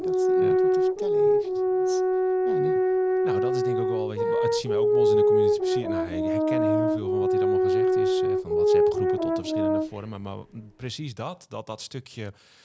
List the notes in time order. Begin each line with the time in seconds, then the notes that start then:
0.00 F#4
0.96 G#4
1.43 F#4
4.16 A#4
4.65 G#4
5.58 F#4
5.84 E4
6.10 D#4
7.01 F#4
8.47 G#4
8.94 F#4
9.18 E4
9.42 D#4